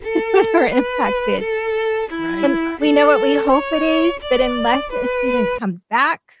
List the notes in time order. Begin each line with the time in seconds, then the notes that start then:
0.04 A4
0.69 B4
1.39 A4
2.09 E4
2.80 A4
3.49 C#5
4.21 D5
4.89 B4